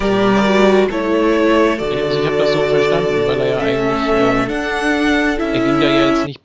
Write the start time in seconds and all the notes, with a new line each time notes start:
0.00 G3 G4 A#4 D5
0.45 F#4
0.90 A3 E4 A4 C#5
1.77 D3 F#4 D5
3.57 A3 C#4 E5
4.47 D4 F#5
5.37 C#4 E4 E5